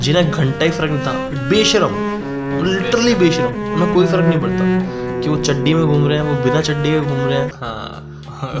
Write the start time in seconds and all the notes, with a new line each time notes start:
0.00 F#3
0.21 G#3
0.44 A#3
0.87 C4
1.33 C#4
1.77 G#3
2.20 C#3
2.65 A#3
3.09 B3
3.53 G#3
3.97 E3
4.40 F#3
4.85 B2
6.17 B3
6.62 A#3
7.03 B3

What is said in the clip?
जिन्हें घंटा ही फ़र्क नहीं था। बेशरम। लिटरली बेशरम। उन्हें कोई फ़र्क नहीं पड़ता कि वो चड्डी में घूम रहे हैं वो बिना चड्डी के घूम रहे हैं। हाँ।